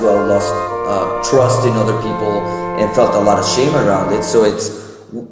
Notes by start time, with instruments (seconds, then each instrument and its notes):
0.00 tuba A3, trombone F4, flute C5 F5
0.38 flute D#5
0.68 tuba A#3, flute A#4 D5
1.37 tuba A#2
2.02 tuba F3, flute A4 C5
3.84 trombone D#4